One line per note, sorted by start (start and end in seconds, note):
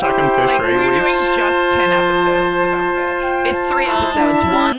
0.00 0.61 E4
0.00 0.62 G4
0.00 4.16 C5
0.00 0.61 G5
0.61 4.14 F4
0.61 1.85 F4
0.61 3.21 A5
1.85 2.92 F3
2.93 3.84 F4
3.21 3.52 G5
3.52 4.72 A5
3.84 4.13 E4
4.13 4.44 D4
4.13 4.72 E4
4.13 4.72 E5
4.46 4.72 C#4